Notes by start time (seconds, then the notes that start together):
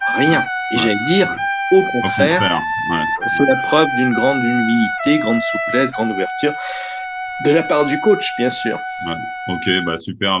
0.00 G5
0.45 F#5
1.36 G5
2.29 A5
3.20 G5
4.11 F#5
4.99 E5
5.92 F#5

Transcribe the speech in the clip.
Rien. Et j'allais dire, au contraire, c'est la preuve d'une grande humilité, grande souplesse, grande ouverture. De la part du coach, bien sûr. Ouais. Ok, bah super.